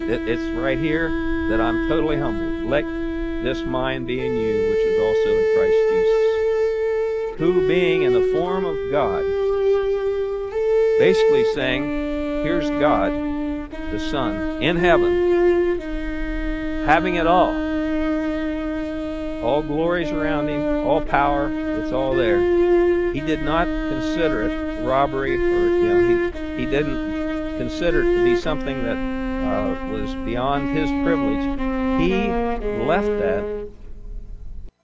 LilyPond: \new Staff \with { instrumentName = "viola" } { \time 4/4 \tempo 4 = 57 e'1 | a'2. fis'4 | g'2 a'4 d'4~ | d'4 dis'4 f'4 dis'4~ |
dis'2. d'4 | dis'4 f'4 dis'2 | f'4 dis'4. f'8 c'4~ | c'4 cis'4 c'8 ais8 gis4 | }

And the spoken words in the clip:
it, it's right here that I'm totally humbled. Let this mind be in you, which was also in Christ Jesus, who being in the form of God, basically saying, here's God, the Son, in heaven, having it all. All glories around him, all power, it's all there. He did not consider it robbery or, you know, he, he didn't consider it to be something that uh, was beyond his privilege, he left that